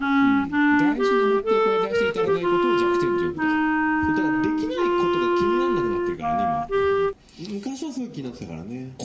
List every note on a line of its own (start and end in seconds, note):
0.00 0.47 C#4
0.49 0.96 D4
0.96 1.43 G4
1.43 1.89 A4
1.89 2.13 A#4
2.14 2.26 A4
2.26 2.38 G4
2.40 3.34 F4
3.34 4.73 D#4
4.73 6.16 F4
6.19 6.67 A#3
6.68 7.13 G4